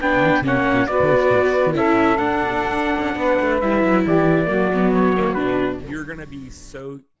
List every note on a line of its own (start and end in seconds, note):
0.00 0.43 B3
0.00 0.43 D4
0.00 0.44 B4
0.00 0.44 G5
0.43 0.87 A#3
0.43 0.87 C#4
0.43 0.88 C#5
0.43 0.87 F#5
0.87 1.75 B3
0.87 1.73 F#4
0.87 1.74 B4
0.87 1.74 D5
1.73 2.18 C#4
1.73 2.16 E4
1.73 3.17 A4
1.73 2.17 E5
2.17 2.95 D4
2.17 3.61 D4
2.17 3.59 F#5
2.98 3.15 C#4
3.15 3.37 B3
3.15 4.04 B4
3.40 3.62 A3
3.60 3.83 G3
3.60 4.46 E4
3.60 4.04 E5
3.83 4.05 F#3
4.04 4.48 E3
4.04 4.46 G4
4.04 4.93 D5
4.46 5.36 F#3
4.46 4.68 A#3
4.46 5.78 F#4
4.74 5.17 B3
4.93 5.33 C#5
5.17 5.36 A#3
5.33 5.80 B2
5.33 5.79 D4
5.33 5.77 B4